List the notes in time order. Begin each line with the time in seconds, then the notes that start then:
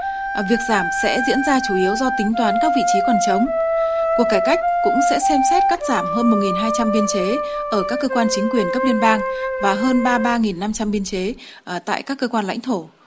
0.00 G5
2.32 F5
3.45 E5
4.61 F5
5.19 G5
5.80 D5
8.08 C5